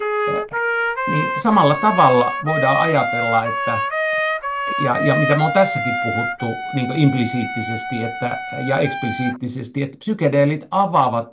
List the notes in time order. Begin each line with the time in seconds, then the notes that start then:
0.00 G#4
0.52 A#4
0.96 C5
1.50 C#5
2.45 D#5
2.94 F5
3.44 C#5
3.90 D#5
4.42 C#5
4.92 D#5
5.38 F5
6.38 F#5
8.84 G5